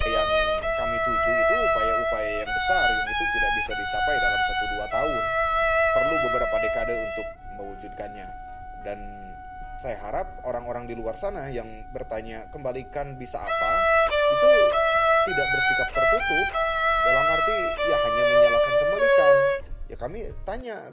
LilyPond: \new Staff \with { instrumentName = "violin" } { \time 4/4 \tempo 4 = 98 dis''4 e''2. | fis''4 gis''4 fis''2 | e''1 | fis''1~ |
fis''1~ | fis''2 e''4 d''4 | e''4 fis''4 e''8 g''8 e''4~ | e''4 d''2 cis''4 | }